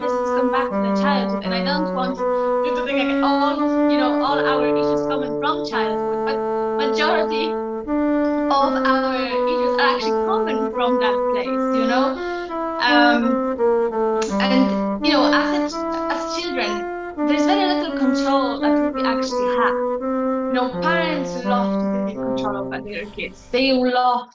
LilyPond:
\new Staff \with { instrumentName = "bassoon" } { \time 4/4 \tempo 4 = 84 b4 g4 fis4 b4 | cis'4 d'4 d2 | a2. d'4 | c'4 b4 a4 b4 |
c'4 f'8 e'8 d'8 c'8 ais8 a8 | g4 d'4 e'4 f'4 | d'4 cis'4 d'8 c'8 b4 | c'4 f4 g4 c4 | }